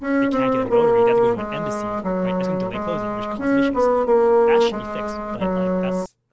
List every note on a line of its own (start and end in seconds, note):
0.00 0.31 C#4
0.31 0.65 C4
0.70 1.35 A#3
1.35 2.03 G#3
2.03 2.70 F#3
2.72 3.38 G#3
3.38 3.71 C#4
3.74 4.05 B3
4.05 4.70 A#3
4.70 5.37 G#3
5.39 6.06 F#3